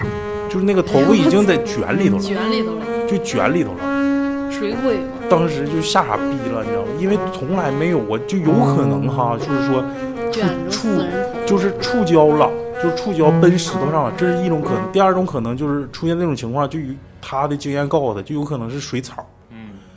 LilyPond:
\new Staff \with { instrumentName = "double bass" } { \time 4/4 \tempo 4 = 127 gis2 cis'8 c'8 ais8 gis8 | g4 a4 ais4 c'4 | cis'2 c'4 ais4 | gis4 cis'8 c'8 ais8 gis8 fis4 |
gis2 cis2 | cis'4 c'8 ais8 c'4 cis'8 b8 | ais4 b4 ais4 b4 | e4 fis4 b4 fis4 | }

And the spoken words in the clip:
就是那个头发已经在卷里头了， 卷里头了，就卷里头了。水鬼吗？当时就吓傻逼了，你知道吗？因为从来没有过，就有可能哈，就是说触卷着触死人头，就是触礁了，就是触礁奔石头上了，这是一种可能。第二种可能就是出现那种情况，就以他的经验告诉他，就有可能是水草嗯，